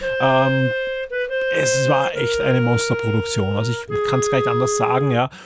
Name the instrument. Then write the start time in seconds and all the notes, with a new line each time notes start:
clarinet
0.01 C5
1.10 B4
1.29 C5
2.13 A#4
3.88 G#4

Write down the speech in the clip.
ähm, es war echt eine Monsterproduktion. Also ich kann es gar nicht anders sagen, ja.